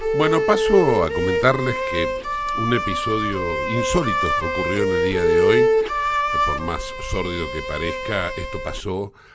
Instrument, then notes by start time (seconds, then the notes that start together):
viola
0.00 A4
1.10 A#4
1.48 C5
2.23 D5
3.33 C5
4.03 D5
4.40 C5
4.76 A#4
5.12 A4
5.88 D5
6.58 C5